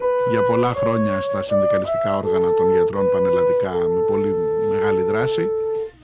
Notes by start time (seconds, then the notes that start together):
0.00 B4
0.73 C#5
1.48 D5
1.85 E5
2.23 A4
2.93 B4
3.70 A4